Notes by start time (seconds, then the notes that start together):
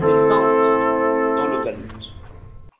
0.00 A3 C4 E4 A4